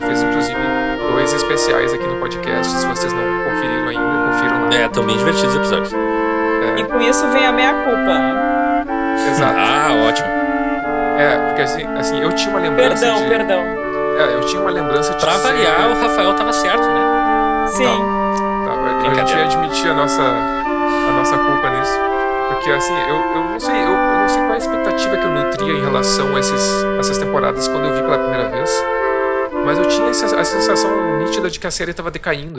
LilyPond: <<
  \new Staff \with { instrumentName = "flute" } { \time 4/4 \tempo 4 = 61 f''4 d''4 c''2 | ais'4 d''4 c''4 d''4 | e''8 f''8 g''4 f''2 | e''2 d''4 fis''4~ |
fis''4 g''4 ais''4 a''8 g''8 | a''2 g''4 a''4 | g''4 e''4 d''2 | e''4 c''4 d''4 c''4 | }
  \new Staff \with { instrumentName = "oboe" } { \time 4/4 ais'2~ ais'8 a'16 g'16 a'4 | f'4 ais'4 a'4 g'4~ | g'4 a'2 gis'4 | a'2. d''4~ |
d''2. dis''4 | e''4 d''4. c''4. | d''4 c''4 b'2 | c''8 b'8 a'4 b'8 a'4. | }
  \new Staff \with { instrumentName = "clarinet" } { \time 4/4 d'8 dis'8 f'4. c'8 f'8 dis'8 | d'4 g'4 e'4 d'4 | c'8 d'8 e'4 d'8 cis'8 b4 | cis'2 fis'4 a'4~ |
a'4 d'4 g'2~ | g'4 f'4 g'4 f'8 e'8 | d'4 e'8 f'8 g'2~ | g'4 a'8 g'8 f'4 e'4 | }
  \new Staff \with { instrumentName = "bassoon" } { \time 4/4 ais,8 c8 d8 dis8 f2 | ais,4 g4 a4 b4 | c'4 cis'4 d'4 d4 | a2 d2 |
d'4 ais8 a8 g4 c'4 | cis'4 d'4 e'4 f'4 | b4 c'4 g2 | c'4 f'8 e'8 d'4 a4 | }
>>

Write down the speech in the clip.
fez, inclusive, dois especiais aqui no podcast. Se vocês não conferiram ainda, confiram lá. É, estão bem divertidos os episódios. É. E com isso vem a meia-culpa, né? Exato. ah, ótimo. É, porque assim, assim, eu tinha uma lembrança Perdão, de... perdão. É, eu tinha uma lembrança de Pra ser... variar, o Rafael tava certo, né? Sim. Tava, tava. A gente ia admitir a nossa, a nossa culpa nisso. Porque, assim, eu, eu não sei, eu, eu não sei qual é a expectativa que eu nutria em relação a esses, essas temporadas quando eu vi pela primeira vez. Mas eu tinha essa, essa sensação nítida de que a série estava decaindo,